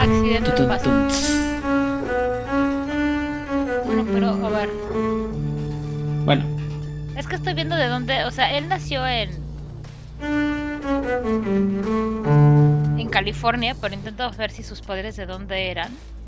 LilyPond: \new Staff \with { instrumentName = "double bass" } { \time 4/4 \tempo 4 = 147 a4 b4 cis'4 d'4 | cis'4 b4 cis'4 d'4~ | d'8 cis'8 b8 a8 g4 gis4 | a4 d2.~ |
d1~ | d1~ | d4 d'4. cis'8 b8 a8 | g4 a4 d2 | }